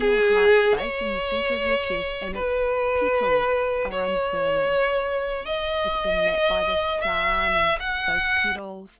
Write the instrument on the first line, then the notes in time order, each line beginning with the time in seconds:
violin
0.00 G#4
0.77 C#5
2.34 B4
3.91 C#5
5.45 D#5
7.01 E5
7.79 F#5